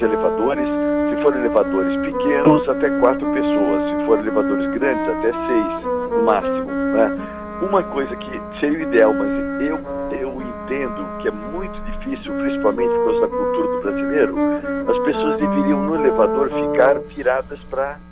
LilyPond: \new Staff \with { instrumentName = "bassoon" } { \time 4/4 \tempo 4 = 113 a4 d'2 cis'4 | b4 cis'4 d'2 | cis'4 dis'4 e'4 b8 ais8 | c'8 cis'4 gis2~ gis8~ |
gis8 cis'2 cis4 gis8~ | gis2. cis'4 | ais4 b4 cis'4 d'8 cis'8 | b8 a8 g4 a4 d4 | }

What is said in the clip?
elevadores, se forem elevadores pequenos, até quatro pessoas, se forem elevadores grandes, até seis, no máximo. Né? Uma coisa que seria o ideal, mas eu, eu entendo que é muito difícil, principalmente por causa da cultura do brasileiro, as pessoas deveriam no elevador ficar viradas para